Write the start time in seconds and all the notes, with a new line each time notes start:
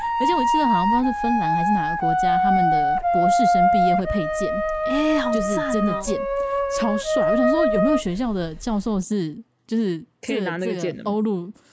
0.00 A#5
1.02 G#5
2.00 F#5
3.02 F5
4.02 D#5
6.05 C#5
7.02 D#5